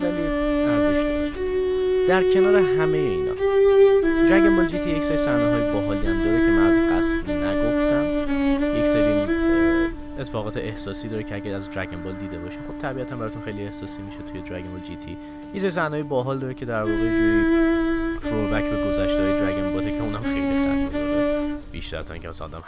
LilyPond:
\new Staff \with { instrumentName = "viola" } { \time 4/4 \tempo 4 = 89 d'2 fis'2~ | fis'4 g'4 e'4 d'4~ | d'4 e'4.~ e'16 d'4~ d'16~ | d'16 cis'8 d'4 e'4 d'4~ d'16~ |
d'1~ | d'1~ | d'4 e'2 d'4~ | d'2 cis'4 d'4 | }